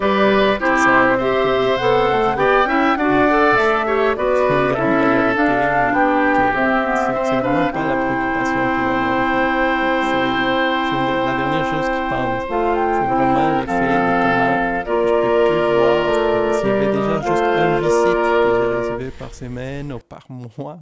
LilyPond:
<<
  \new Staff \with { instrumentName = "flute" } { \time 4/4 \tempo 4 = 101 d''4 c''4 e''4 fis''4 | g''4 fis''4 e''4 d''4 | e''4 f''4 g''4 e''4~ | e''8 f''8 g''2.~ |
g''1~ | g''4 f''8 g''4. f''4~ | f''4 d''2.~ | d''8 dis''8 f''4 d''2 | }
  \new Staff \with { instrumentName = "oboe" } { \time 4/4 b'4 g'4 c''2 | d''8 e''8 d''4. cis''8 b'4 | a'2 g'2 | c''8 b'8 c''2.~ |
c''1~ | c''2~ c''8 ais'8 a'4~ | a'4 ais'2.~ | ais'4 c''4 ais'2 | }
  \new Staff \with { instrumentName = "clarinet" } { \time 4/4 g'4 e'4 g'4 a'4 | g'8 e'8 fis'8 a'4 g'8 fis'4 | e'4 d'2 c'8 b8 | c'8 d'8 e'2.~ |
e'1~ | e'4 f'4 e'4 c'4~ | c'4 f'2. | g'4 f'2. | }
  \new Staff \with { instrumentName = "bassoon" } { \time 4/4 g4 c'2 b8 a8 | b8 cis'8 d'4 a4 b4 | cis'4 d'4 b4 c'4~ | c'4 c4 c'2~ |
c'1~ | c'4 a4 c'4 f4~ | f4 ais2 a4 | g4 a4 ais2 | }
>>